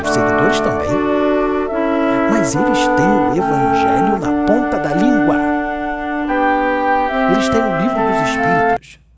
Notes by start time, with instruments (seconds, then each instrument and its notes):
0.00 bassoon D3, clarinet A3, oboe F#4, flute D5
0.85 bassoon D4, clarinet F#4, oboe A4
1.67 bassoon C#4, clarinet E4, flute E5
2.51 bassoon B3, clarinet D4, flute F#5
3.36 bassoon A3, clarinet C#4, flute G5
4.20 bassoon D4, clarinet D4, flute F#5
6.27 bassoon B3, oboe G4, flute G5
7.08 clarinet C4, bassoon C4, flute E5
7.93 bassoon A3, oboe A4
8.37 flute F5